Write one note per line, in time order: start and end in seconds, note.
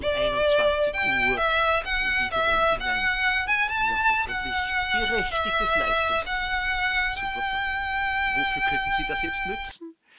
0.02 0.93 D5
0.93 1.37 G5
1.37 1.83 E5
1.84 2.31 F#5
2.31 2.77 E5
2.79 3.47 F#5
3.47 3.68 G#5
3.68 4.26 A5
4.28 5.31 F#5
5.31 6.23 E5
6.26 7.16 F#5
7.16 9.69 G5